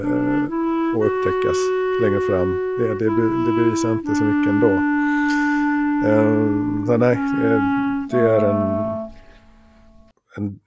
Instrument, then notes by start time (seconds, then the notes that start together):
clarinet
0.00 D4
0.47 E4
0.98 F#4
3.04 E4
4.02 D4
7.10 C#4
8.08 A3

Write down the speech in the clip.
eh, att upptäckas längre fram. Det, det, det bevisar inte så mycket ändå. Ehm, så nej, det är en, en,